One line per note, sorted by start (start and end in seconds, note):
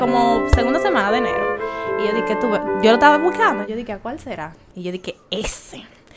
0.00 0.28 C4
0.00 0.54 C4
0.00 0.53 G4
0.00 1.05 E5
0.28 0.54 D4
0.54 0.80 C4
0.54 1.05 G4
0.54 1.07 C5
0.81 1.06 B3
1.05 1.33 A3
1.05 1.57 F4
1.05 1.59 B4
1.05 1.58 D5
1.35 1.58 G#3
1.57 1.84 A3
1.57 2.10 E4
1.57 2.63 A4
1.57 2.65 C5
1.86 2.11 G3
2.11 2.63 F#3
2.11 3.69 D4
2.63 3.70 G3
2.63 3.68 G4
2.63 3.71 B4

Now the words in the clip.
como segunda semana de enero. Y yo dije, tuve, yo lo estaba buscando, yo dije, ¿a cuál será? Y yo dije, ese.